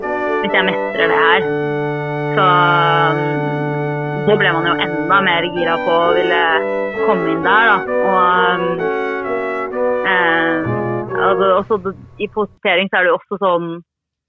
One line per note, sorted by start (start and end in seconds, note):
0.00 0.26 B3
0.00 0.93 D4
0.00 0.46 F#4
0.00 0.47 D5
0.26 0.48 A3
0.48 0.94 G3
0.48 0.95 B4
0.48 1.39 E5
0.93 1.41 A3
0.93 1.39 C#4
0.93 5.56 A4
1.39 4.63 D3
1.39 6.93 D4
1.39 5.54 F#5
4.63 5.09 D4
5.10 5.56 C#4
5.55 6.03 B3
5.55 6.02 B4
5.55 5.99 G5
5.99 6.48 A3
5.99 6.47 F#4
5.99 6.45 F#5
6.47 6.93 G3
6.47 6.93 B4
6.47 7.40 E5
6.93 7.40 A3
6.93 7.86 C#4
6.93 7.16 A4
7.18 7.39 G4
7.39 7.85 A#3
7.39 10.62 F#4
7.39 7.87 F#5
7.85 8.31 B3
7.85 8.32 B3
7.85 8.30 D5
8.30 8.77 F#3
8.30 8.54 A#3
8.30 8.77 C#5
8.54 8.77 B3
8.77 9.23 A3
8.77 9.71 C#4
8.77 9.23 F#5
9.23 9.70 A#3
9.23 9.70 E5
9.70 10.62 B3
9.70 10.63 B3
9.70 11.07 D5
10.63 11.08 B2
10.63 11.11 G#3
10.63 11.08 F4
11.07 11.54 F#3
11.07 11.57 A#3
11.07 11.55 F#4
11.07 11.53 C#5